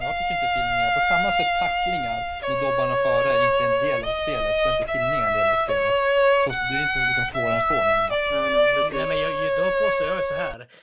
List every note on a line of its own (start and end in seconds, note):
0.00 2.42 F5
2.42 4.02 C#5
4.02 4.84 D#5
4.87 5.68 E5
5.68 6.49 C#5
6.49 7.30 F#5
7.33 8.09 E5
8.09 8.90 D5
8.92 10.54 C#5